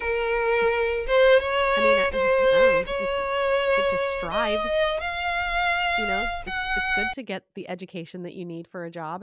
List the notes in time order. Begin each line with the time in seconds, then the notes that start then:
0.00 A#4
1.06 C5
1.40 C#5
2.12 C5
2.86 C#5
4.31 D#5
5.00 F5
6.46 F#5